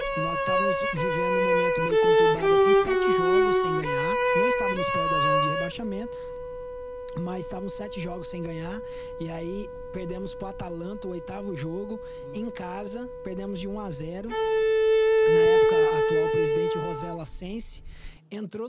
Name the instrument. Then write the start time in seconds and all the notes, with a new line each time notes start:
violin
0.00 C#5
0.96 B4
1.90 A4
2.40 G4
2.87 F#4
3.84 B4
4.76 C#5
5.71 B4
14.30 A4